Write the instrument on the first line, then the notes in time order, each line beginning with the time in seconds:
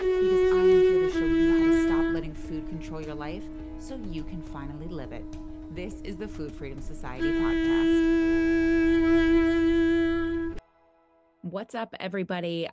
viola
0.00 F#4
1.13 E4
2.21 D#4
7.19 E4